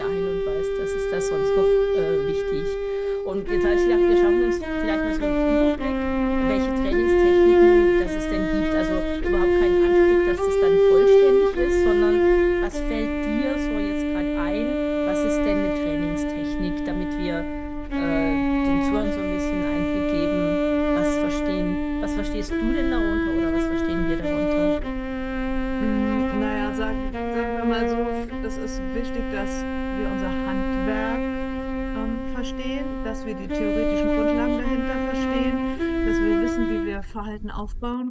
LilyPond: \new Staff \with { instrumentName = "viola" } { \time 4/4 \tempo 4 = 52 g'2. f'4 | dis'8 d'8 c'4 f'4 dis'4 | f'4 g'4 f'4 d'4~ | d'2.~ d'8 cis'8~ |
cis'8 d'2. e'8~ | e'4 d'8 c'2 ais8~ | ais8 c'2.~ c'8~ | c'4 d'4 c'4 e'4 | }